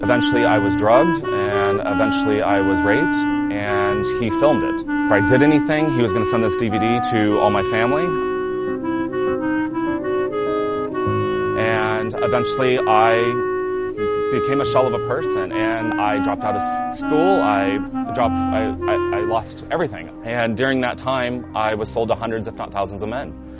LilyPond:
\new Staff \with { instrumentName = "clarinet" } { \time 4/4 \tempo 4 = 99 d'4. e'8 fis'8 g'8 cis'4 | d'2 fis'4 e'4 | d'4. e'8 fis'4 b4 | fis'2~ fis'8 e'8 fis'8 dis'8 |
e'8 fis'8 gis'4 fis'2 | gis'4 fis'2 gis'4~ | gis'4 fis'8 e'8 dis'8 cis'8 b4 | cis'4. c'16 ais16 c'4 f'4 | }